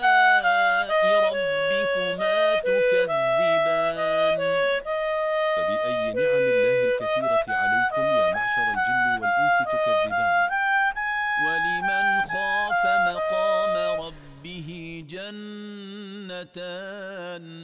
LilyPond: \new Staff \with { instrumentName = "clarinet" } { \time 4/4 \tempo 4 = 137 fis''4 f''4 dis''4 cis''4~ | cis''4 dis''4 b'4 e''4~ | e''4 dis''4 cis''4 dis''4~ | dis''2 b'2 |
dis''8 e''8 fis''4 dis''4 gis''4 | fis''4 f''4 dis''4 f''4 | g''4 gis''2 g''4 | gis''4 f''4 dis''2 | }